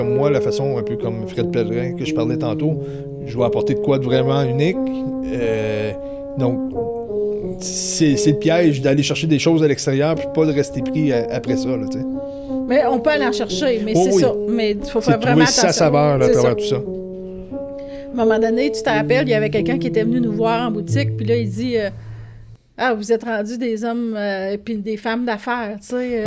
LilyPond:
\new Staff \with { instrumentName = "tuba" } { \time 4/4 \tempo 4 = 89 gis4. fis8 f4 dis4 | cis4 gis4 ais4 c'4 | cis'4. c'8 ais8 gis8 fis4 | gis4 cis2 cis'4 |
c'8 ais8 c'4 cis'8 c'8 ais8 gis8 | fis4 gis4 cis'4. b8 | a8 gis8 fis4 cis'4 a4 | d4 e2 a,4 | }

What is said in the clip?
moi, la façon un peu comme Fred Pellerin que je parlais tantôt, je vais apporter de quoi de vraiment unique. Euh, donc, c'est, le piège d'aller chercher des choses à l'extérieur puis pas de rester pris après ça, là, tu sais. Mais on peut aller en chercher, mais oh c'est ça. Mais il faut faire vraiment attention. sa saveur à travers tout ça. À un moment donné, tu te rappelles, il y avait quelqu'un qui était venu nous voir en boutique, puis là, il dit euh, Ah, vous êtes rendus des hommes et euh, puis des femmes d'affaires, tu sais.